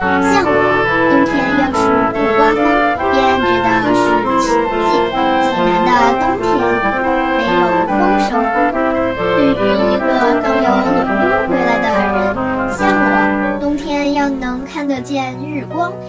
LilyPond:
<<
  \new Staff \with { instrumentName = "flute" } { \time 4/4 \tempo 4 = 141 a'4 d''4 b'2 | a'4 e''4 f''4 g''4 | a''4 ais''4 c'''8 ais''8 a''4 | g''4 a''4 g''4 a''8 g''8~ |
g''4. a''4 g''4 f''8~ | f''8 e''4 d''2 e''8~ | e''4. f''8 e''4 d''4~ | d''4 c''4 b'2 | }
  \new Staff \with { instrumentName = "oboe" } { \time 4/4 fis'8 gis'8 a'2 gis'4 | e'4 cis''4 d''4 c''4~ | c''4 ais'4 c''2~ | c''2.~ c''8 d''8~ |
d''8 c''2 b'4 a'8~ | a'8 g'8 c''4. b'8 a'8 g'8~ | g'8 c''8 ais'8 a'8 g'4 gis'4 | g'8 f'8 dis'8 f'8 g'2 | }
  \new Staff \with { instrumentName = "clarinet" } { \time 4/4 cis'4 fis'4 e'4. d'8 | cis'4 a'2 g'4 | f'8 e'8 f'4 e'4 f'4 | e'4 f'4 g'8 e'8 f'4 |
e'16 f'16 e'4 f'8 e'8 d'4 c'8 | d'8 e'4 a'4 g'8 f'8 e'8 | d'8 c'2.~ c'8 | b4 c'4 d'2 | }
  \new Staff \with { instrumentName = "bassoon" } { \time 4/4 fis4 d4 e4 e,4 | a,4 a4 d'4 e'4 | f'4 d'4 c'8 ais8 a8 ais8 | c'4 f4 c'4 a8 ais8 |
g16 c'4~ c'16 f4 g4 a8 | b8 c'4 f4 g4 c'8 | ais8 a8 g8 f8 g8 c'8 f4 | g4 gis4 g2 | }
>>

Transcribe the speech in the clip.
像我，冬天要是不刮风，便觉得是奇迹。济南的冬天没有风声。对于一个刚由伦敦回来的人，像我，冬天要能看得见日光，